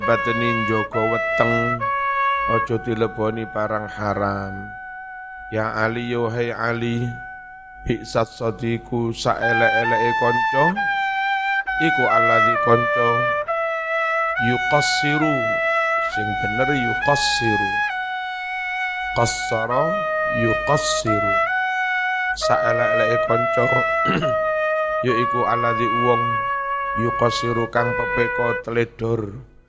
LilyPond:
\new Staff \with { instrumentName = "trumpet" } { \time 4/4 \tempo 4 = 67 cis''4 e''4 cis''4 fis''4~ | fis''1~ | fis''2~ fis''8 g''8 a''4 | g''4 fis''8 e''8 d''4 e''4 |
fis''4 e''4 fis''4 gis''4 | fis''2 dis''4. e''8 | fis''4 dis''4 e''4 dis''4 | cis''2. b'4 | }